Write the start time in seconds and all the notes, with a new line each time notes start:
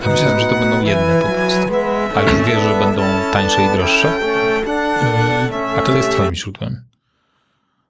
0.00 B2 D#4 B4 F#5
0.83 E3 E4 G#5
1.27 F#3
1.67 G#3 B3 E5
2.10 A3 C#4 A4
2.52 B3 D4
2.94 C#4 E4 A5
3.37 B3 D4
3.78 C#4 E4 G5
4.21 A3 C#4
4.65 D4 F#5
5.48 A3 C#4 E5
5.92 G4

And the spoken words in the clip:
A myślałem, że to będą jedne po prostu. A już wiesz, że będą tańsze i droższe? Tak. A kto jest twoim źródłem?